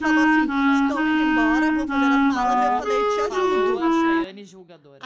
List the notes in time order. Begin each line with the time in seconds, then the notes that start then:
0.01 D#4
0.46 C#4
0.93 D#4
1.87 C#4
2.34 B3
2.82 G#4
3.31 F#4
3.77 E4